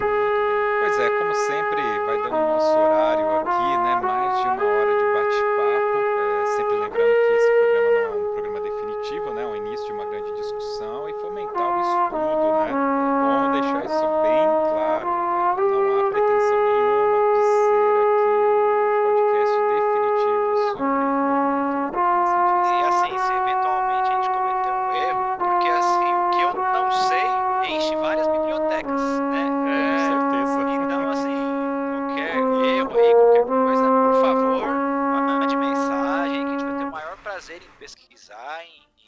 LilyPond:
\new Staff \with { instrumentName = "trombone" } { \time 4/4 \tempo 4 = 52 gis'2 dis'4 f'8 fis'8 | gis'2 ais'4 gis'4~ | gis'2 f'8 dis'8 cis'4 | dis'4 f'8 g'8 gis'2~ |
gis'2 cis'4 f'4 | fis'2 f'4 fis'4 | dis'4 cis'2. | c'8 ais8 c'4 cis'2 | }